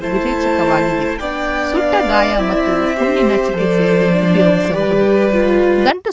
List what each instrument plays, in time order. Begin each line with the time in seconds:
0.00 cello A3, viola E4, violin C5 A5
1.17 cello B3, viola D4, violin D5 G5
1.76 violin F5
2.37 cello C4, viola E4, violin E5
2.96 viola G4, violin C5
3.53 cello F3, viola A4, violin D5
4.12 viola D4
4.72 cello G3, viola G4, violin B4
5.32 viola F4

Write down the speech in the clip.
ವಿರೇಚಕವಾಗಿದೆ. ಸುಟ್ಟ ಗಾಯ ಮತ್ತು ಹುಣ್ಣಿನ ಚಿಕಿತ್ಸೆಯಲ್ಲಿ ಉಪಯೋಗಿಸಬಹುದು. ದಂಟು